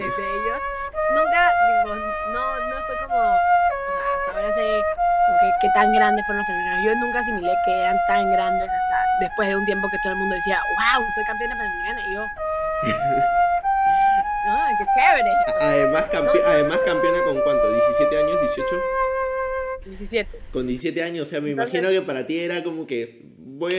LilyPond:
\new Staff \with { instrumentName = "flute" } { \time 4/4 \tempo 4 = 97 cis''4. dis''8 f''4 dis''4~ | dis''4 f''4 cis''4 dis''4 | f''4 fis''4 gis''2 | f''2 fis''4 gis''4~ |
gis''1 | dis''4 f''4 g''4 gis''4 | g''8 f''8 dis''4 d''4 c''4 | d''2 c''2 | }